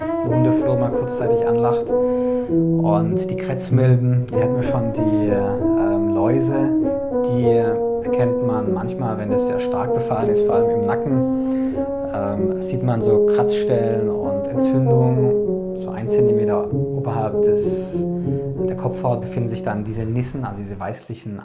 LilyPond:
\new Staff \with { instrumentName = "tuba" } { \time 4/4 \tempo 4 = 97 e'8 dis'8 cis'8 b8 ais4 b4 | e4 fis4 b,4 b8 cis'8 | dis'8 b8 e'4. dis'8 cis'8 b8 | ais4 b4 fis4 b4 |
ais8 gis8 ais4 c'4 cis'4 | fis4 gis2 cis'8 c'8 | ais8 gis8 fis4 gis4 cis4 | gis8 fis8 f8 cis8 fis2 | }